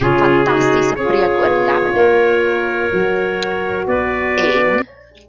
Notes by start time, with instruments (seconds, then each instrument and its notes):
0.00 tuba C#3, saxophone C#4, clarinet F4, trumpet G#4
0.44 saxophone D#4, clarinet F#4
0.95 tuba C#4, saxophone F4, clarinet G#4, trumpet C#5
1.44 tuba B3
1.93 tuba A#3, clarinet A#4
2.91 tuba F#3, saxophone F#4
3.86 tuba B3, clarinet B4, trumpet D5